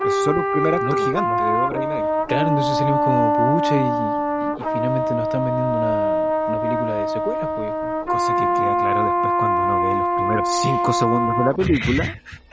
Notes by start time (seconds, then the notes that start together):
0.00 G4
1.14 F4
1.73 D#4
2.27 D4
4.63 D#4
8.06 F4